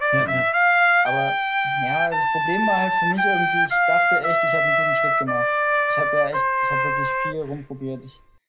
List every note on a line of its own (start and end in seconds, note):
0.00 0.26 D5
0.27 0.53 E5
0.53 1.05 F5
1.05 2.10 G5
2.11 3.16 A5
3.17 3.69 G5
3.70 4.22 F5
4.22 5.27 E5
5.27 6.32 D5
6.33 7.38 C5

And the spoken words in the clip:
Ja, ja. Aber ja, das Problem war halt für mich irgendwie, ich dachte echt, ich habe einen guten Schritt gemacht. Ich habe ja echt, ich habe wirklich viel rumprobiert. Ich,